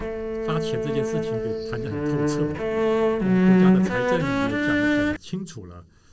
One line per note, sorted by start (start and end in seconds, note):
0.00 1.90 A3
1.90 2.55 D3
2.58 3.21 A3
3.21 3.85 F#3
3.89 4.20 B3
4.20 4.50 C#4
4.50 5.15 D4